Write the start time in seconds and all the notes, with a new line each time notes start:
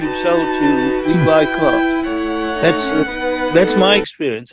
0.00 D#4 F#4 B4 A5
1.03 E4 G5
1.54 E4
2.03 A3 C#5 F#5
2.56 D#4
2.81 C#4
3.05 B3 D#4 B4
3.58 A4